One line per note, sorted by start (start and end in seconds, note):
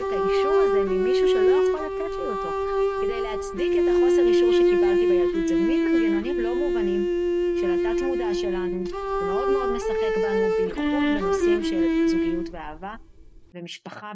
0.00 0.86 G4
0.86 1.76 F#4
1.77 3.56 G4
3.57 5.33 F4
5.33 6.23 E4
6.23 8.92 F4
8.92 9.81 G4
9.81 10.70 A4
10.76 11.19 D4
11.19 11.40 G4
11.40 11.59 F4
11.59 12.49 E4